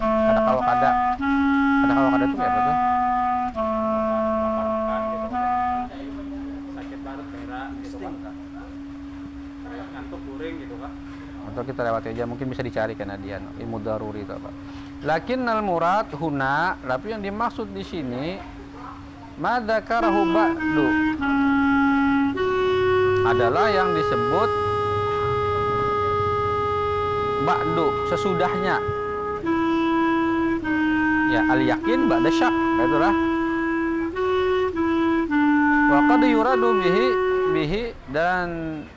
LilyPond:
\new Staff \with { instrumentName = "clarinet" } { \time 4/4 \tempo 4 = 51 a8 b8 cis'4 b4 a4~ | a8 b8 cis'2.~ | cis'1~ | cis'1~ |
cis'4 e'8 dis'8 cis'4 fis'4 | gis'1~ | gis'4 e'4 dis'4 e'4~ | e'4 fis'8 e'8 d'4 fis'4 | }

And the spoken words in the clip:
Kada kawa kada. Kada kawa kada itu kayak apa tuh? Anu kah lapar makan gitu kok bang. Sakit barat berak gitu kan ngantuk guring gitu kah atau kita lewati aja mungkin bisa dicari karena dia ilmu daruri itu apa. Lakin al murad huna tapi yang dimaksud di sini madzakarahu ba'du adalah yang disebut ba'du sesudahnya. Ya al yakin ba'da syak. Itulah. Wa qad yuradu bihi bihi dan